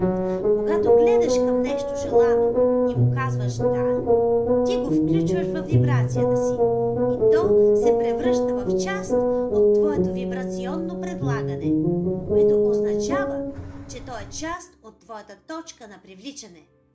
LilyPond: \new Staff \with { instrumentName = "tuba" } { \time 4/4 \tempo 4 = 142 fis4 gis4 ais4 b4 | cis'4 ais4 b4 b,4~ | b,8 b4 ais4 b4 dis8 | e8 fis4 b,4 b4 ais8~ |
ais8 b8 a8 gis4 ais4 b8~ | b8 fis4 b4 gis4 fis8~ | fis2~ fis8 cis4 dis8 | f8 fis8 gis2 cis'4 | }